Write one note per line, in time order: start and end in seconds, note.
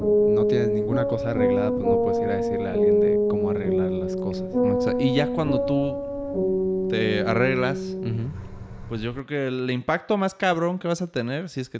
0.00 0.90 G#3
0.90 1.36 C#4
1.36 1.81 B3
1.83 2.72 A#3
2.72 3.63 G#3
3.64 4.53 F#3
4.53 5.44 B3
5.45 6.34 C#4
6.34 8.16 F#3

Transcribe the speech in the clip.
no tienes ninguna cosa arreglada, pues no puedes ir a decirle a alguien de cómo arreglar las cosas. Y ya cuando tú te arreglas, pues yo creo que el impacto más cabrón que vas a tener, si es que